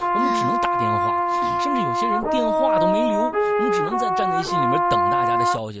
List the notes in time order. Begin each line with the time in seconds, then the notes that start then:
0.00 F4
2.24 D#4
3.33 G#4
3.90 F#4
4.46 F4